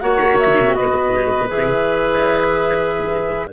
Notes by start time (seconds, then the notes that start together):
0.00 A#3 F#4 C#5 F#5
0.39 E5
0.74 B3 B4 D#5
1.48 E3 G#4 E5